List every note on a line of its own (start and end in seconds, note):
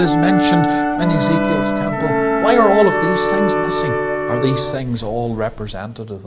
0.00 0.98 D4
0.00 1.94 D4
0.00 0.95 A4
0.00 0.98 F#5
0.98 1.95 G3
0.98 1.91 B4
0.98 2.88 E5
1.91 2.88 A3
1.91 2.85 C#4
1.91 4.77 A4
2.85 4.79 D3
2.85 4.76 F#4
2.85 4.80 D5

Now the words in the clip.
is mentioned in Ezekiel's temple? Why are all of these things missing? Are these things all representative